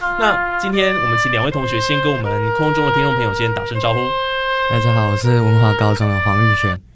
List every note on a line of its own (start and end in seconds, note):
0.00 0.72 F4
0.72 1.47 D5
1.50 2.24 C5
2.24 3.74 A#4
3.74 5.24 C5
5.24 5.99 A#4
6.00 6.75 D5